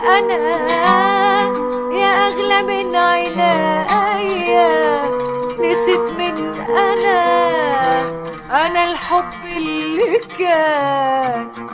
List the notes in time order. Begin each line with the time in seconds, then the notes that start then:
0.00 A#3
0.56 B3
3.33 F#3
3.87 G#3
4.44 A#3
4.99 B3
5.56 A#3
6.11 G#3
6.65 A#3
7.21 B3
7.78 E3